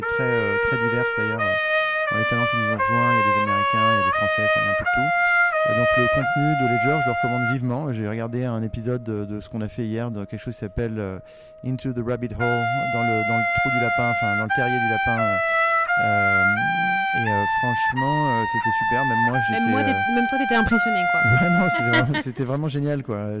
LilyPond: \new Staff \with { instrumentName = "trumpet" } { \time 4/4 \tempo 4 = 87 ais'2 dis''4 d''4 | c''4 cis''4 dis''4 f''4 | dis''4 f''2 dis''4~ | dis''1~ |
dis''2 f''2~ | f''4 g''4 e''4 f''4 | g''4 a''4 ais''4 a''4 | g''2 f''2 | }